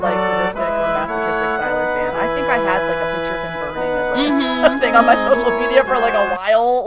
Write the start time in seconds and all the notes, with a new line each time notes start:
0.00 F#3 F#4 A4 D5
0.54 G#3 E4 B4 E5
1.07 A3 C#5 F#5
1.59 B3 D#4 B4
2.10 E3 E4 G#5
3.73 B3 D#4 F#5
4.26 E4 G#5
4.79 C4 D#4 D#5
5.31 A#3 E4 C#5
5.86 G#3 F#4 C5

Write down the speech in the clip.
like sadistic or masochistic Sylar fan. I think I had like a picture of him burning as like a, Mm-hmm, a thing on my social media for like a while.